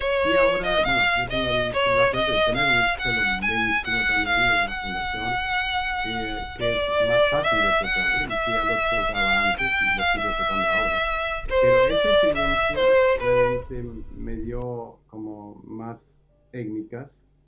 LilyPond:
\new Staff \with { instrumentName = "violin" } { \time 4/4 \tempo 4 = 141 cis''4. dis''8 f''4 dis''4 | cis''4 dis''4 f''4 fis''4 | gis''4 fis''4 f''4 fis''4~ | fis''2.~ fis''8 d''8~ |
d''4. e''4 fis''4 e''8~ | e''4. f''4 g''4 f''8 | e''2. c''4 | d''4 e''4 c''4 b'4 | }